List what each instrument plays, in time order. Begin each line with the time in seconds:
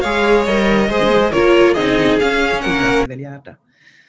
0.00 cello G#3, viola G#4, violin C#5 F5
0.45 cello G3, viola A#4, violin D#5
0.89 cello G#3, viola G#4, violin C5
1.30 cello A#3, viola F4, violin A#4 C#5
1.74 cello C4, viola D#4, violin G#4 D#5
2.19 viola C#4, cello C#4, violin F5
2.61 cello A#3, violin A#4 F#5